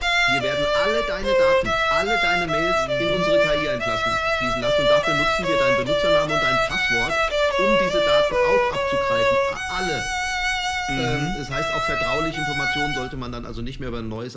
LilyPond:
\new Staff \with { instrumentName = "violin" } { \time 4/4 \tempo 4 = 146 f''4 d''2 c''4 | e''4 f''4 e''4 d''4~ | d''4~ d''16 e''2 d''8.~ | d''16 e''4 cis''4 d''4 e''8.~ |
e''16 fis''4 e''8 d''8 cis''4 d''8.~ | d''16 b'4 cis''2 fis''8.~ | fis''1 | e''2 fis''2 | }